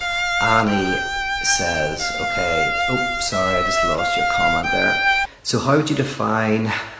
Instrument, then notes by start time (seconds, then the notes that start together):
violin
0.00 F5
0.67 G5
1.98 F5
3.31 E5
3.97 F5
4.63 G5